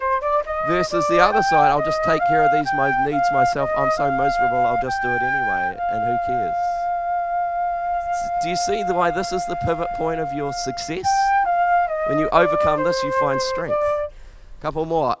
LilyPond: \new Staff \with { instrumentName = "flute" } { \time 4/4 \tempo 4 = 136 c''8 d''8 dis''4 d''4 g''4 | dis''4 f''4 g''4 f''4 | dis''4 f''2 g''4~ | g''4 f''2.~ |
f''1~ | f''1~ | f''4 g''4 f''4 dis''4 | d''4 c''2 d''4 | }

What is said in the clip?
Versus the other side, I'll just take care of these my needs myself. I'm so miserable, I'll just do it anyway, and who cares? Do you see why this is the pivot point of your success? When you overcome this, you find strength. A couple more.